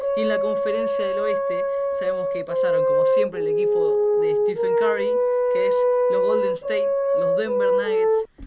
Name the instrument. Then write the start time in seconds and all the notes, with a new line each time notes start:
horn
0.00 C#5
2.47 C5
3.32 G#4
4.55 A#4
4.95 B4
6.61 C#5
7.45 B4
7.83 A4